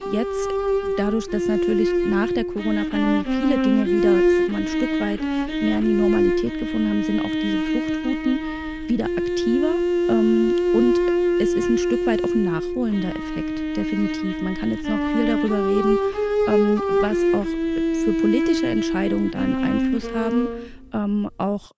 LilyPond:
\new Staff \with { instrumentName = "viola" } { \time 4/4 \tempo 4 = 93 g'2 f'2 | dis'8 d'8 c'4 f'4 dis'4 | cis'8 dis'8 f'4 dis'2~ | dis'2 f'2~ |
f'1 | dis'2. d'4 | g'4 gis'4 g'8 f'8 e'4~ | e'2 c'4 ais4 | }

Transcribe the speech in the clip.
jetzt dadurch, dass natürlich nach der Corona-Pandemie viele Dinge wieder, ich sag mal, ein Stück weit mehr in die Normalität gefunden haben, sind auch diese Fluchtrouten wieder aktiver. Ähm, und es ist ein Stück weit auch ein nachholender Effekt, definitiv. Man kann jetzt noch viel darüber reden, ähm, was auch für politische Entscheidungen dann Einfluss haben. Ähm, auch